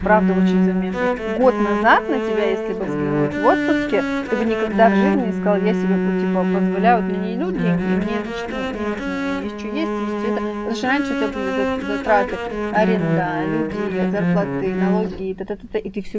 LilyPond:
\new Staff \with { instrumentName = "cello" } { \time 4/4 \tempo 4 = 127 fis2 b8 a8 gis4 | a2 d4 d'4~ | d'16 cis'8. b8 a8 g4 fis4~ | fis1 |
f8 fis8 gis8 ais8 c'8 gis8 cis'4 | gis2. cis'4 | c'4 cis'8 b8 ais8 gis8 fis8 e8 | dis4 gis8 fis8 f8 cis8 fis4 | }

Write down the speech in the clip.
правда очень заметно. Год назад на тебя, если бы взглянуть в отпуске, ты бы никогда в жизни не сказал, я себе, типа, позволяю, вот мне не идут деньги, и мне, значит, ну, и не нужны, мне есть что есть, есть это. Потому что раньше у тебя были затраты, аренда, люди, зарплаты, налоги, т -т -т -т, и ты все